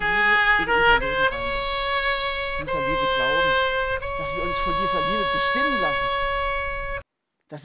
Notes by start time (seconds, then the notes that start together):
0.00 G#4
0.66 A#4
1.00 C5
1.31 C#5
2.66 C5
4.00 C#5